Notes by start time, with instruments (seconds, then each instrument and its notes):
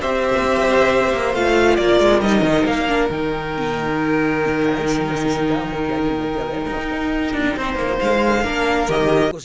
0.00 cello C4, viola G4, violin C5 E5
1.13 cello A#3
1.33 cello A3, viola F4, violin F5
1.75 cello A#3, violin A#4 D5
2.00 cello G#3
2.20 cello G3, viola D#4, violin D#5
2.41 cello D#3
2.65 cello A#3, violin F5
2.87 viola D4
3.10 cello D#3, viola D#4, violin G5
6.66 cello D#4
7.33 cello D4
7.56 cello C4, violin C5
7.75 cello A#3
7.99 cello G#3, violin F5
8.43 cello A#3, viola D4, violin A#4
8.88 cello D#3, viola G4, violin D#5